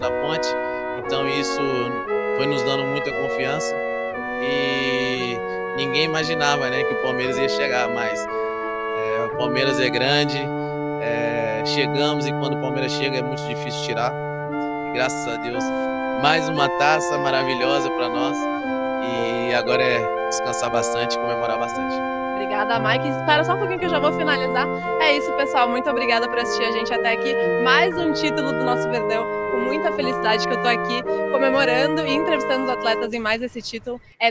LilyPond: <<
  \new Staff \with { instrumentName = "trumpet" } { \time 4/4 \tempo 4 = 58 b'4 cis''4 e''2 | d''4 cis''4 d''4 e''4 | cis''4 d''8 fis''2~ fis''8~ | fis''2 f''4 g''4 |
a''4 g''2 f''8 g''8~ | g''2. f''4~ | f''4 d''4 dis''4 ais'4 | c''4 d''4 dis''4 c''4 | }
  \new Staff \with { instrumentName = "horn" } { \time 4/4 fis'2 b'4 cis''4 | b'4 ais'4 b'2 | a'1~ | a'2. c''4~ |
c''4 b'8. d''16 c''2 | d''4 c''4. ais'8 a'4 | c''4 ais'2 gis'8 g'8 | gis'2 ais'4. gis'8 | }
  \new Staff \with { instrumentName = "trombone" } { \time 4/4 dis'4 cis'4 gis'4 fis'4~ | fis'2. e'4~ | e'4 d'2.~ | d'2. e'4 |
f'2 e'4 f'4~ | f'2 e'4 c'4 | f'2 ais4 dis'4~ | dis'4 f'4 dis'2 | }
  \new Staff \with { instrumentName = "tuba" } { \time 4/4 b4 ais4 gis4 ais4 | b4 fis4 b8 a8 gis4 | a4 d2.~ | d2 d'4 c'4 |
f'4 e'8 d'8 c'8 ais8 a4 | ais4 c'4 c4 f4 | a4 ais8 gis8 g8 f8 dis4 | gis8 g8 f4 g8 dis8 gis4 | }
>>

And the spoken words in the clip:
da ponte. Então isso foi nos dando muita confiança e ninguém imaginava né, que o Palmeiras ia chegar, mas é, o Palmeiras é grande, é, chegamos e quando o Palmeiras chega é muito difícil tirar. E graças a Deus, mais uma taça maravilhosa para nós e agora é descansar bastante, comemorar bastante. Obrigada, Mike. Espera só um pouquinho que eu já vou finalizar. É isso, pessoal. Muito obrigada por assistir a gente até aqui. Mais um título do nosso Verdão. Com muita felicidade que eu tô aqui comemorando e entrevistando os atletas em mais esse título. É